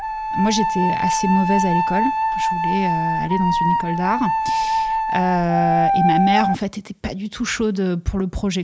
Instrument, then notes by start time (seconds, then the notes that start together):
flute
0.00 A5
3.28 A#5
3.81 A5
5.47 G5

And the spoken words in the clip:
Moi, j'étais assez mauvaise à l'école. Je voulais euh, aller dans une école d'art. Euh, et ma mère, en fait, était pas du tout chaude pour le projet.